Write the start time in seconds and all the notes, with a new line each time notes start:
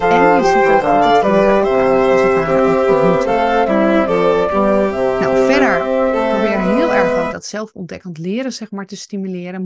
0.00 F3 A4 C5 F5
0.39 G4 G5
0.64 E3
0.80 D3 A4 F5
1.01 D5
1.21 G3 G4 B4 D5
1.63 C3 C5 E5
2.45 C4 G4
2.86 B3
3.24 A3 A4 F5
3.66 G3 E4 E5
4.06 F3 A4 D5
4.49 G3 B3 G4
4.88 C3 C4 E5
5.69 C4
6.12 A3 A4
6.51 G#3 B3 B4